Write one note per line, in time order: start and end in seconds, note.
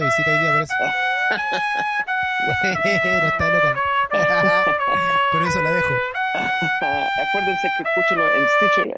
0.00 0.67 E5
0.68 1.36 F#5
1.36 2.05 G#5
2.06 2.74 F#5
2.74 3.39 E5
3.39 3.73 D5
3.74 4.08 C#5
4.10 4.78 D5
4.79 5.45 C#5
5.45 6.13 B4
6.14 6.81 F#5
6.81 7.83 G5
7.84 8.16 E5
8.16 8.84 D5